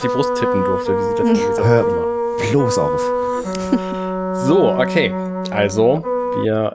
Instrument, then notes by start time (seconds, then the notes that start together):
bassoon
0.00 B3
0.85 A#3
2.56 B3
3.43 F#3
6.02 B3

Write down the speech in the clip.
die Brust tippen durfte, wie sie das in dieser Hör Folge machen. bloß auf. So, okay. Also, wir,